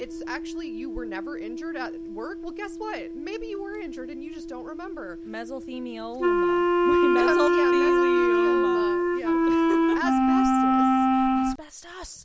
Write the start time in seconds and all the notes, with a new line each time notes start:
0.00 E4
6.19 F4
9.22 E4
10.01 C4